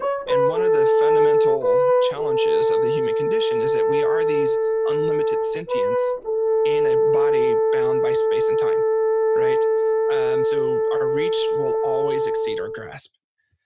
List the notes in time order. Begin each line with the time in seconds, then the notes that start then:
0.00 C#5
0.27 B4
0.53 A4
1.61 B4
2.16 A4
5.67 B4
6.24 A4